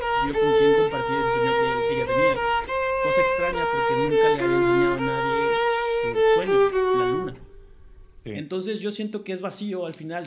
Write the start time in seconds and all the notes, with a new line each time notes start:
0.00 A#4
0.33 A4
0.90 A#4
2.06 C5
2.35 A#4
2.67 C5
3.52 A#4
4.09 A4
4.40 F4
4.97 A#4
6.13 A4
6.46 G4
6.72 F#4